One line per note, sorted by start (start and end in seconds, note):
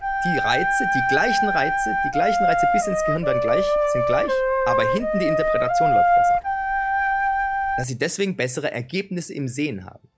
0.00 2.13 G5
2.13 2.81 F5
2.81 3.17 D#5
3.21 4.27 D5
4.27 4.99 C5
4.99 5.68 D#5
5.68 6.39 F5
6.43 7.84 G5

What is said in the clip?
die Reize, die gleichen Reize, die gleichen Reize bis ins Gehirn werden gleich, sind gleich, aber hinten die Interpretation läuft besser. Dass sie deswegen bessere Ergebnisse im Sehen haben.